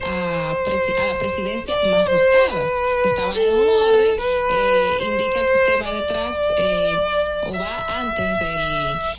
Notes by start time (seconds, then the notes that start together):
0.00 C5
1.67 D5
2.06 C5
2.50 B4
3.34 A4
4.18 B4
4.99 C5
5.84 D5
7.53 E5